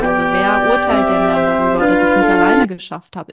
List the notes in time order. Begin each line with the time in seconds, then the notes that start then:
0.00 B3 G4 D5 G5
0.88 C4 E5
1.34 C5
1.78 D4 F4 B4 F5
2.21 A4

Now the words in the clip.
Also wer urteilt denn dann darüber, dass ich es nicht alleine geschafft habe?